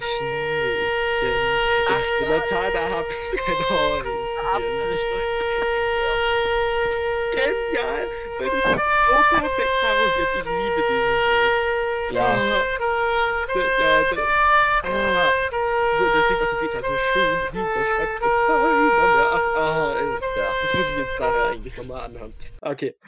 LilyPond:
\new Staff \with { instrumentName = "oboe" } { \time 4/4 \tempo 4 = 89 ais'1~ | ais'4 c''4 ais'2~ | ais'1~ | ais'8 c''8 d''4 c''4. ais'8~ |
ais'2 c''4 ais'4 | c''4 d''4 c''4 ais'4~ | ais'4 c''4 a'4 ais'4~ | ais'2 c''4. ais'8 | }